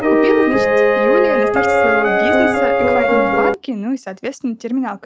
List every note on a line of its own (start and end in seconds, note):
0.00 0.50 D#4
0.00 0.52 G4
0.00 0.51 A#4
0.00 1.53 D#5
0.51 1.53 G#3
0.51 3.04 G#4
0.51 1.51 C5
1.51 2.29 C#4
1.51 2.02 C#5
1.51 2.04 F5
2.03 2.53 D#5
2.03 2.53 F#5
2.31 2.53 C4
2.53 2.78 C#4
2.53 3.28 C#5
2.53 3.54 F5
2.81 3.06 B3
3.06 3.31 A#3
3.06 3.54 C#4
3.30 3.54 G#3
3.30 3.54 B4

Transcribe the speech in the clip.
Купила, значит, Юлия на старте своего бизнеса эквайринг в банке, ну и, соответственно, терминал к